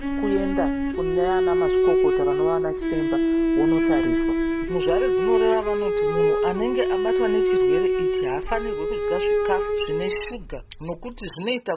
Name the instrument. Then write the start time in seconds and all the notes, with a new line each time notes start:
viola
0.00 C#4
0.93 F#4
2.80 E4
4.67 F#4
5.62 G#4
6.55 F#4
8.46 G#4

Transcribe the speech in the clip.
kuenda kune ana mazvikokota vanova vana chiremba wonotariswa muzvare dzinoreva vanoti munhu anenge abatwa nechirwere ichi haafanirwe kudya zvikafu zvine shuga nokuti zvinoita